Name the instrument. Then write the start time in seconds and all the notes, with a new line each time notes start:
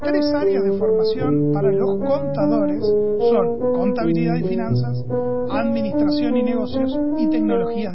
tuba
0.01 D4
0.40 G3
0.79 A3
1.20 D3
1.59 G3
2.00 C#4
2.37 D4
2.80 G#3
3.19 A#3
3.60 B3
4.00 E3
4.41 F#3
4.68 B2
5.10 B3
5.51 C#4
5.91 D4
6.29 B3
6.72 C4
6.91 D4
7.11 D#4
7.48 A#3